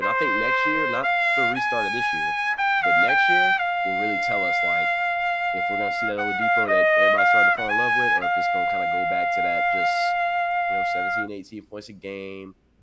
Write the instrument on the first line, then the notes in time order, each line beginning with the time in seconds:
trumpet
0.01 C5
1.03 F5
1.54 G#5
2.57 G5
2.83 F5
3.08 G5
3.59 F5
6.17 F#5
6.40 F5
6.67 D#5
7.17 F5
7.57 F#5
7.69 G#5
8.21 F5